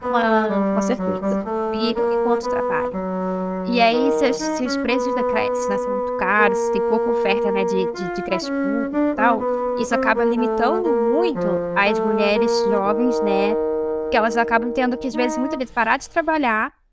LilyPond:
\new Staff \with { instrumentName = "bassoon" } { \time 4/4 \tempo 4 = 123 b8 a8 g4 fis8 g8 a4 | ais4 b4 fis2 | dis4 dis'8 cis'8 b2~ | b4 ais2.~ |
ais16 f'8. e'16 cis'4 d'8 c'8 b8.~ | b16 c'8 ais8 a4 ais4 f8.~ | f16 a4 ais4 dis4.~ dis16~ | dis2. dis'4 | }